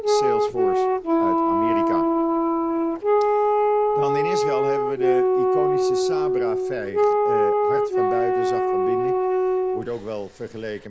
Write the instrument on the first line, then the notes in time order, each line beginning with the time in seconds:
saxophone
0.00 G#4
0.51 F#4
1.01 E4
3.01 G#4
4.94 F#4
6.90 G#4
7.88 F#4